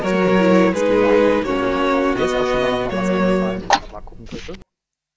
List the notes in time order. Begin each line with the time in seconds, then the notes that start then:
0.00 F#3 F#4 A#4 C#5
0.39 E4
0.72 G#3 D#4 G#4 B4
1.42 A#3 C#4 F#4 C#5
2.17 B3 D#5
2.89 F#3 A#3 C#5